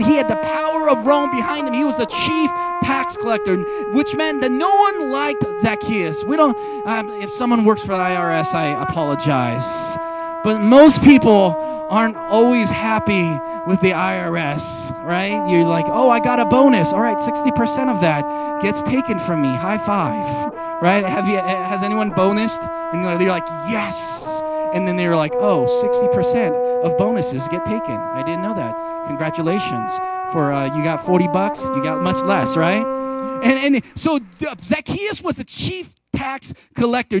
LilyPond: \new Staff \with { instrumentName = "trombone" } { \time 4/4 \tempo 4 = 57 dis'4 f'8 dis'8 f'4 gis'4~ | gis'2.~ gis'8 fis'8~ | fis'8 e'2 dis'4 e'8~ | e'2~ e'8 d'4.~ |
d'2 e'4 d'8 e'8 | fis'4 e'2 dis'4 | b2 e'2 | fis'4 e'8 d'8 c'2 | }